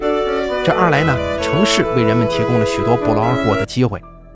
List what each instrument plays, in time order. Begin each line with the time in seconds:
0.00 bassoon D4, horn F#4, clarinet A4, violin D5
0.25 bassoon C#4
0.47 bassoon B3, clarinet B4
0.69 bassoon A3
0.91 bassoon G#3, horn E4, violin E5
1.16 violin D5
1.38 bassoon A3, violin C#5
1.62 clarinet A4
1.82 bassoon E3, violin B4
2.29 clarinet G#4
2.73 bassoon E4
3.00 bassoon D4
3.20 bassoon C#4, violin E5
3.46 clarinet A#4